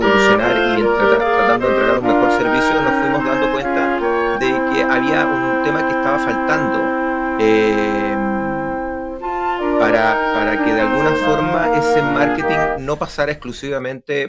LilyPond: <<
  \new Staff \with { instrumentName = "flute" } { \time 4/4 \tempo 4 = 150 d''4 f''4 d''4 f''4 | dis''4 f''4 g''2 | gis''4 f''4 g''2~ | g''1~ |
g''1~ | g''2. a''4 | d''4 g''2. | f''2. dis''4 | }
  \new Staff \with { instrumentName = "oboe" } { \time 4/4 ais'4 c''4 ais'4 d''4 | c''4 ais'2. | c''4 gis'4 cis''4 c''4~ | c''1~ |
c''1~ | c''1 | ais'2. c''4~ | c''4 ais'4. gis'8 g'4 | }
  \new Staff \with { instrumentName = "clarinet" } { \time 4/4 g'4 f'4. g'8 gis'4 | g'4 f'4 dis'2~ | dis'4 f'2 e'4~ | e'1~ |
e'1~ | e'2. f'4~ | f'4 dis'2.~ | dis'2 d'4 ais4 | }
  \new Staff \with { instrumentName = "bassoon" } { \time 4/4 g4 a4 ais2 | c'4 d'4 dis'4 cis'4 | c'4 cis'4 ais4 c'4~ | c'1~ |
c'1~ | c'2. f'4 | d'4 dis'4. d'8 c'8 ais8 | gis8 f8 ais4 ais,4 dis4 | }
>>